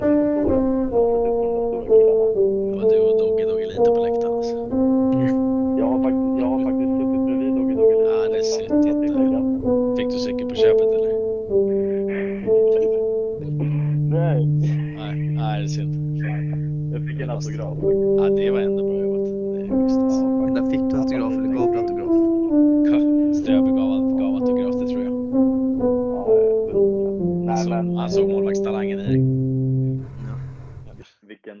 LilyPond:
\new Staff \with { instrumentName = "tuba" } { \time 4/4 \tempo 4 = 64 d'8 c'8 ais4 a8 g8 a4 | ais4 c'2.~ | c'16 a4 d'8 c'8 b4 a8.~ | a16 g4 a4 d4.~ d16~ |
d2. g4~ | g4 c'2 f'8 e'8 | d'4 c'4 b4 c'8 b8 | a8 g8 f4 g4 c4 | }